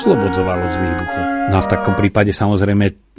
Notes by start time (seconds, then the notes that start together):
0.00 A#3 C#4 A#4 F#5
0.52 C4 D#4 G#4
1.05 C#4 F5
1.56 G3 A#3 A#4 D#5
1.80 C#5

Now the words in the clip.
oslobodzovalo od zlých duchov. No a v takom prípade samozrejme,